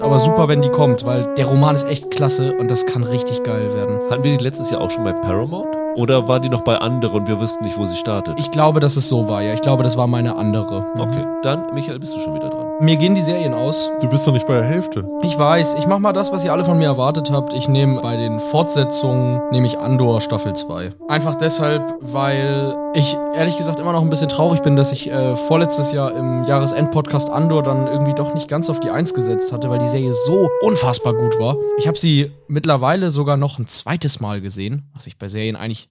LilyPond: \new Staff \with { instrumentName = "horn" } { \time 4/4 \tempo 4 = 60 a8 b8 cis'4 fis'4 b4~ | b8 e'4 dis'8 e'2~ | e'4 dis'4 e'2 | dis'2. d'4 |
cis'4 d'2.~ | d'4 e'4 d'2 | cis'4 d'4 e'4 d'4~ | d'8 e'8 fis'8 d'8 b'4 a'8 gis'8 | }